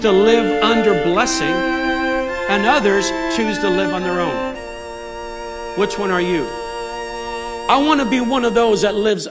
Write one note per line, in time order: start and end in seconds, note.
0.00 1.14 D4
0.00 1.15 D4
0.00 1.13 A4
0.00 1.16 F5
1.14 2.27 C4
1.14 2.27 E4
1.14 3.42 C5
1.14 2.29 G5
2.27 9.06 F4
2.27 2.84 F4
2.27 4.54 A5
2.85 3.41 E4
3.41 3.98 D4
3.41 9.08 D5
3.99 4.54 C4
4.54 9.07 A#3
4.54 9.07 A#5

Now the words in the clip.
to live under blessing, and others choose to live on their own. Which one are you? I want to be one of those that lives